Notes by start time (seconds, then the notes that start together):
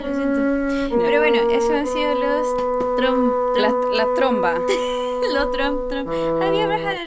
0.00 C#4
0.90 A#3
1.81 B3
6.04 E3